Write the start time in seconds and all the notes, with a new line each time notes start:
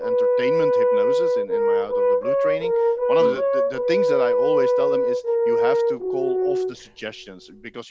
0.00 B4
1.48 A#4
1.89 B4
2.21 C#5
2.60 A#4
2.97 B4
3.35 C#5
3.74 B4
5.24 A#4
6.00 F#4